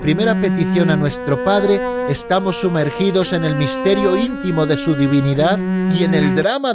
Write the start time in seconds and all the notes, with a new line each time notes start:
0.00 F#3
1.08 B3
2.15 A#3
3.24 C4
4.27 C#4
5.37 F#3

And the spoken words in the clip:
primera petición a nuestro Padre estamos sumergidos en el misterio íntimo de su divinidad y en el drama